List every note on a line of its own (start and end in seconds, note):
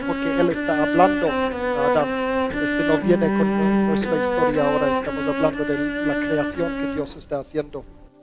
0.00 0.50 C#4
0.53 1.27 D4
1.27 1.51 C4
1.51 2.00 B3
2.00 2.50 C4
2.53 3.01 D4
3.01 4.02 G3
4.04 4.54 B3
4.54 5.04 C4
5.05 5.53 C#4
5.53 6.54 D4
6.54 7.05 C#4